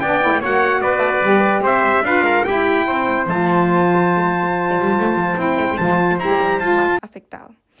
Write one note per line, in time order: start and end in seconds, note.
0.00 0.42 B3
0.00 0.21 D4
0.00 0.40 D5
0.00 0.41 G5
0.21 0.41 E4
0.40 0.80 A#3
0.40 1.22 F#4
0.40 0.80 C#5
0.40 0.81 F#5
0.80 1.21 B3
0.80 1.62 B4
0.80 1.62 D5
1.22 1.61 G3
1.22 2.03 G4
1.61 2.01 C4
1.61 2.03 C5
1.61 2.05 E5
2.02 2.42 D4
2.02 2.45 F4
2.02 2.25 B4
2.02 2.44 F5
2.25 2.45 A#4
2.44 3.27 E4
2.44 2.87 E4
2.44 2.86 G4
2.44 3.25 G5
2.86 3.26 C4
2.86 6.99 C5
3.26 4.78 F3
3.26 5.36 F4
3.26 5.40 A5
4.78 4.98 G3
4.99 5.15 A3
5.15 5.35 F3
5.36 5.77 C4
5.36 5.76 E4
5.36 5.77 G5
5.77 6.19 F3
5.77 6.20 F4
5.77 6.17 A5
6.19 6.59 E4
6.19 6.60 G4
6.19 6.59 A#5
6.59 6.99 F4
6.59 6.99 A5